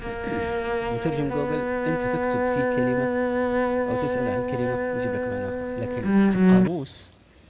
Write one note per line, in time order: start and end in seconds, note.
0.00 1.30 A#3
1.30 6.03 B3
6.04 6.32 G3
6.32 6.65 F#3